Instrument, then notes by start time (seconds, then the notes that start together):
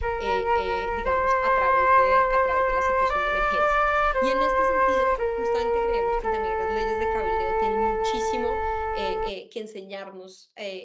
flute
0.01 A#4
1.04 C5
3.09 D5
4.13 C5
5.17 A#4
6.23 A4